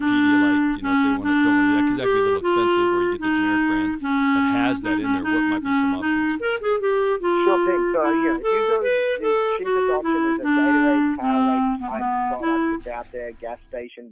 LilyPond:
\new Staff \with { instrumentName = "clarinet" } { \time 4/4 \tempo 4 = 150 d'2 cis'4 d'4~ | d'4 g'4 f'2 | dis'2 cis'2 | dis'8 cis'8 dis'4 cis'4 dis'4 |
ais'8 gis'8 g'4 f'2 | e'4 a'4 b'4 a'4 | fis'4 e'4 d'2 | c'4. b16 a16 b4 e'4 | }